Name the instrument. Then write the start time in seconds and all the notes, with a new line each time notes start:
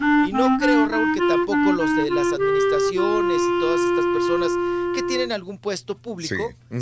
clarinet
0.00 D4
0.31 C4
0.59 D4
0.89 D#4
1.16 F4
1.48 D4
1.76 D#4
2.07 F4
2.36 G4
2.94 F4